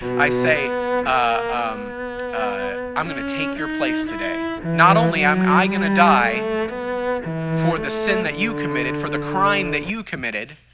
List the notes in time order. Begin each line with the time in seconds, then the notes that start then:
0.01 B2
0.53 B3
1.06 A#3
1.57 B3
3.05 C#4
3.56 D#4
4.06 E4
4.63 E3
5.15 F#3
5.66 G3
6.18 A3
6.69 B3
7.25 E3
7.76 A3
8.25 D3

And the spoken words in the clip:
I say, uh, um, uh, I'm going to take your place today. Not only am I going to die for the sin that you committed, for the crime that you committed,